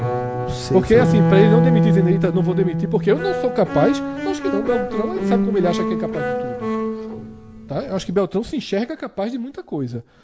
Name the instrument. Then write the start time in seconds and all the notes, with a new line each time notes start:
double bass
0.00 B2
0.96 E3
3.17 B3
3.68 C#4
4.16 D4
4.40 C#4
4.68 B3
4.90 A3
5.18 G3
5.64 A3
6.15 B3
6.61 A3